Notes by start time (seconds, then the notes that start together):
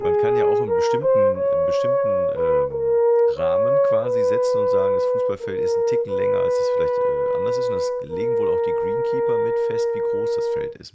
0.00 G#4
0.67 A#4
1.01 C5
1.35 C#5
2.36 B4
2.70 A#4
3.36 C#5
4.03 B4
5.40 A#4
6.07 B4
8.09 A#4